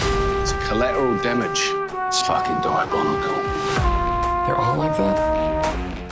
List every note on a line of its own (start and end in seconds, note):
0.00 1.90 G4
1.91 2.86 F#4
2.89 3.82 G4
3.82 4.77 F4
4.79 5.74 D#4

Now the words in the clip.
It's a collateral damage. It's fucking diabolical. They're all like that?